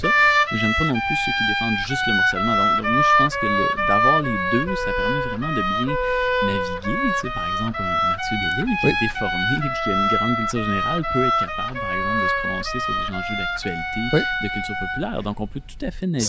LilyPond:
\new Staff \with { instrumentName = "oboe" } { \time 4/4 \tempo 4 = 128 d''4 e''4 g''2 | fis''4 e''4 d''4 cis''4 | d''4 cis''4 b'4. dis''8~ | dis''8 b'2 cis''4 dis''8~ |
dis''8 e''4 fis''4 gis''4 fis''8~ | fis''8 e''2 dis''4 e''8~ | e''8 dis''8 cis''2 dis''4 | f''4 fis''2. | }